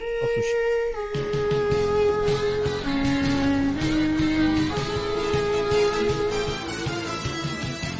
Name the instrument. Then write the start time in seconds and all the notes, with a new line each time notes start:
viola
0.00 A#4
0.94 G#4
2.83 C#4
3.75 D#4
4.69 G#4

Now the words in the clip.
of Tsushima.